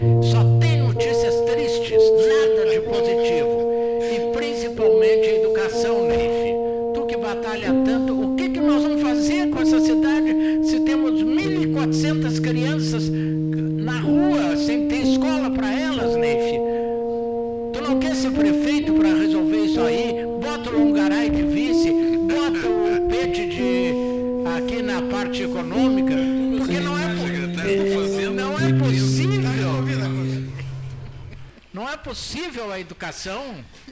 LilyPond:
\new Staff \with { instrumentName = "tuba" } { \time 4/4 \tempo 4 = 63 ais,4 ais4 a4 ais4~ | ais4 a4 ais2 | c'4 d'4 dis'2 | dis2~ dis8. d'4 c'16~ |
c'8. ais2 c'8 d'8 dis'16~ | dis'8. ais4 d'4 e'4 f'16~ | f'8. b2~ b16 c'4 | f4 g4 c2 | }